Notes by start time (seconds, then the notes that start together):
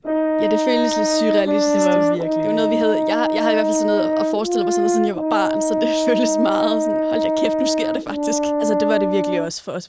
0.04 D#4
1.45 D4
2.20 D#4
4.40 F4
5.12 D#4
8.06 D4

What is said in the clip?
Ja, det føles lidt surrealistisk. Det var virkelig Det var noget, vi havde... Jeg, jeg har i hvert fald sådan noget at forestille mig sådan noget, siden jeg var barn, så det føles meget sådan, hold da kæft, nu sker det faktisk. Altså, det var det virkelig også for os.